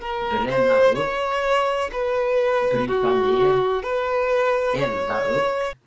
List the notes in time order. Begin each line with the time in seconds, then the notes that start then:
0.00 A#4
0.50 C5
0.95 C#5
1.92 B4
2.87 F#4
3.83 B4
4.79 C#5